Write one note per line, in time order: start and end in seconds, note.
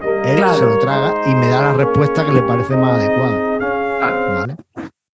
0.00 0.90 G3
0.00 0.88 A#3
0.00 0.91 A#4
0.00 0.45 D#5
0.46 0.90 C#5
0.88 1.79 G#3
0.88 1.78 D#4
0.88 2.24 G#4
0.88 1.79 C5
1.80 2.69 A#3
1.80 2.70 C#4
1.80 2.70 C#5
2.24 2.69 G4
2.70 3.59 C4
2.70 3.59 D#4
2.70 4.45 G#4
2.70 3.59 D#5
3.59 4.02 C#4
3.59 4.45 C#4
3.59 4.45 F5
4.02 4.45 C4